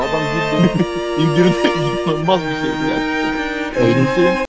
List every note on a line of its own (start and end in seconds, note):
0.00 0.75 A3
0.00 0.77 C5
0.00 0.75 D#5
0.00 0.56 A5
0.59 2.23 A#5
0.75 2.22 A#3
0.75 2.25 F4
0.75 2.25 D5
2.22 2.96 D#3
2.22 4.45 D#4
2.22 3.73 A#4
2.22 3.71 G5
2.96 3.33 D#4
3.35 3.72 D4
3.73 4.45 C4
3.73 4.45 C5
3.73 4.45 G#5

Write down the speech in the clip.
Adam bildiğin indirdi. inanılmaz bir şeydi gerçekten. Onu Aiden- izleyin.